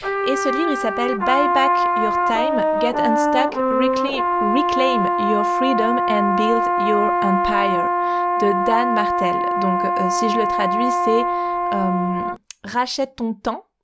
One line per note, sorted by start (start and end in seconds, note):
0.03 1.20 G4
1.20 2.35 F4
2.35 2.93 D#4
2.93 3.52 D4
3.53 4.12 C4
4.13 12.36 F4